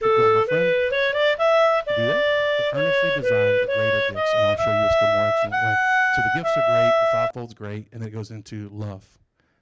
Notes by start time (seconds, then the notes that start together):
0.01 A4
0.47 B4
0.91 C#5
1.13 D5
1.38 E5
1.86 D5
2.75 C#5
3.22 B4
3.67 C#5
4.14 D#5
4.57 E5
5.50 F#5
6.42 E5